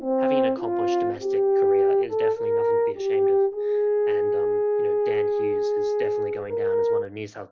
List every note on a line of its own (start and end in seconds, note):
0.00 0.57 C4
0.57 1.16 F4
1.20 2.08 G4
2.09 2.36 A4
2.36 2.94 A#4
2.95 3.52 G4
3.52 6.46 G#4
6.49 7.05 A#4